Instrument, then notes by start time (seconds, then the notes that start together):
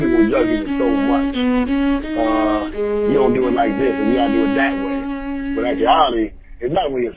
viola
0.00 E4
0.31 D#4
0.66 C#4
1.34 B3
1.66 C#4
2.02 D#4
2.73 G#3
3.41 C#4